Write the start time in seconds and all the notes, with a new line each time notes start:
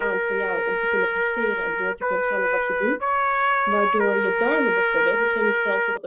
0.00 A#4
2.00 B4
3.00 C#5
3.99 A#4